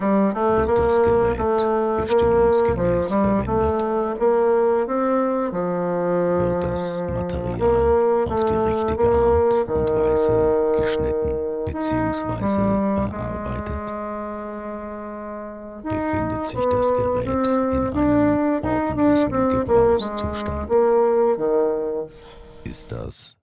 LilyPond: \new Staff \with { instrumentName = "bassoon" } { \time 4/4 \tempo 4 = 87 g8 a8 ais4 a4 ais4 | f8 g8 a4 ais4 c'4 | f2. ais4 | a4 ais4 dis2~ |
dis4 dis'4 g4 gis4~ | gis2. dis'4 | b4 c'4 d'4 dis'8 d'8 | c'8 ais8 gis4 ais4 dis4 | }